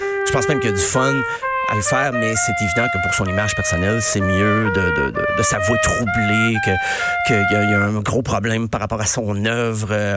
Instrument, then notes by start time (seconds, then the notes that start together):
trumpet
0.00 G4
0.94 A#4
1.41 C5
1.84 D5
2.11 D#5
2.34 F5
3.25 D#5
4.19 D5
4.64 A#4
5.14 D5
5.56 D#5
6.05 F5
6.53 G5
6.98 F5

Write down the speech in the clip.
Je pense même qu'il y a du fun à le faire, mais c'est évident que pour son image personnelle, c'est mieux de, de, de, de s'avouer troublé, que qu'il y, a- il y a un gros problème par rapport à son œuvre euh,